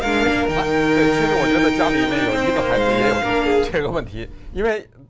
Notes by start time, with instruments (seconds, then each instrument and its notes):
0.00 cello G#3, viola D4, violin A#4 F5
0.27 cello A#3
0.48 cello D#3, viola D#4, violin G5
1.88 cello D#4
2.09 cello D4
2.31 cello C4, violin C5
2.56 cello A#3
2.75 cello G#3, violin F5
3.22 cello A#3, viola D4, violin A#4
3.45 violin G#4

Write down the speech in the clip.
该怎么办？对，其实我觉得家里面有一个孩子也有是这个问题， 因为